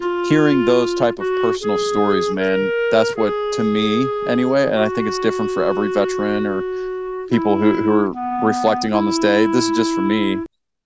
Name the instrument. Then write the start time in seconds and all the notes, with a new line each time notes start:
clarinet
0.00 F4
1.17 F#4
1.60 G#4
2.36 A#4
3.15 G#4
4.73 F#4
7.28 E4
8.11 B3
8.89 E4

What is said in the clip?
hearing those type of personal stories, man, that's what to me anyway, and I think it's different for every veteran or people who who are reflecting on this day. This is just for me.